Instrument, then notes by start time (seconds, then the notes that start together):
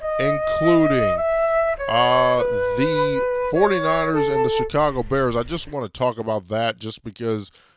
flute
0.00 D#5
1.16 E5
1.78 C#5
2.37 B4
3.53 C#5
4.13 A4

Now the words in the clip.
including uh, the 49ers and the Chicago Bears. I just want to talk about that just because